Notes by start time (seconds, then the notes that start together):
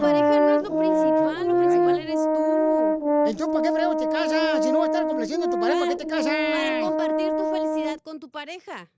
0.00 D4
0.68 D#4
1.36 F4
1.99 D#4
2.99 D4
3.33 D#4
5.32 F4
6.01 D#4